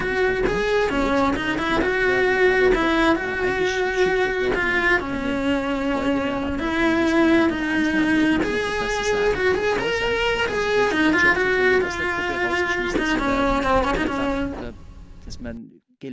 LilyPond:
\new Staff \with { instrumentName = "cello" } { \time 4/4 \tempo 4 = 132 fis'4 gis'4 cis'4 dis'8 e'8 | fis'2 e'4 fis'4~ | fis'2 f'4 cis'4~ | cis'2~ cis'8 e'4.~ |
e'8 dis'2 gis'4.~ | gis'8 fis'8 gis'8 ais'4. gis'4 | dis'8 f'8 fis'4 f'2~ | f'8 dis'8 cis'4 c'8 cis'16 dis'16 cis'4 | }